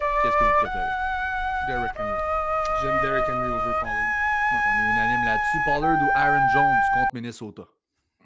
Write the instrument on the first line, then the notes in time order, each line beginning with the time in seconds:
flute
0.00 D5
0.64 F#5
1.95 D#5
3.84 G#5
5.81 G5